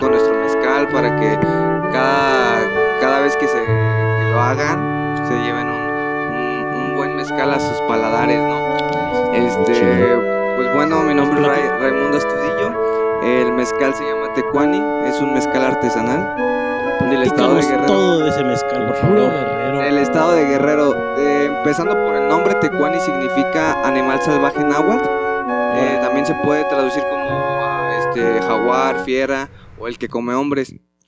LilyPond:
<<
  \new Staff \with { instrumentName = "trumpet" } { \time 4/4 \tempo 4 = 66 a'2 d''2 | cis''4 d''2. | fis''2. e''4 | d''2 cis''2 |
fis''2 gis''4 fis''4 | f''2. fis''4 | f''4 fis''4 gis''4 fis''4 | gis''2. fis''4 | }
  \new Staff \with { instrumentName = "horn" } { \time 4/4 e'4 fis'8 g'8 a'2~ | a'2. fis'4 | a'2 b'2 | a'4 b'4 a'2~ |
a'2 b'4 a'8 b'8 | cis''1 | b'4 cis''4. b'8 a'4 | d''4 cis''4. b'8 ais'4 | }
  \new Staff \with { instrumentName = "trombone" } { \time 4/4 cis'4 d'4. e'8 fis'4 | e'4 fis'2. | d'2. e'4 | fis'4 e'2. |
d'2~ d'8 e'8 fis'4 | gis'2. fis'4 | gis'4 fis'4 f'4 fis'4~ | fis'2 f'4 cis'4 | }
  \new Staff \with { instrumentName = "tuba" } { \time 4/4 a4 d8 e8 fis8 g8 a4 | a,4 d2.~ | d4 d'8 cis'8 b8 a8 g4 | fis4 gis4 a2 |
d'4 cis'4 b8 cis'8 d'4 | cis'2 b4 ais4 | gis4 fis4 cis'4 d'8 cis'8 | b4 cis'4 cis4 fis4 | }
>>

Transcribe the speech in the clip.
con nuestro mezcal para que cada, cada vez que se que lo hagan se lleven un, un, un buen mezcal a sus paladares, ¿no? Ah, sí, está muy Este, chido. pues bueno, mi nombre es Raimundo Astudillo. El mezcal se llama Tecuani, es un mezcal artesanal del estado de Guerrero. todo de ese mezcal, El por favor. guerrero. Del estado de Guerrero. Eh, empezando por el nombre, Tecuani significa animal salvaje náhuatl. Eh, también se puede traducir como ah, este jaguar, fiera o el que come hombres.